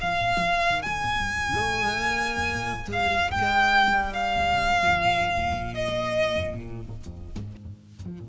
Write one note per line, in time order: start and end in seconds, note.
0.00 0.82 F5
0.82 2.87 G#5
2.92 3.31 F5
3.31 4.13 G5
4.13 5.73 F5
5.73 6.56 D#5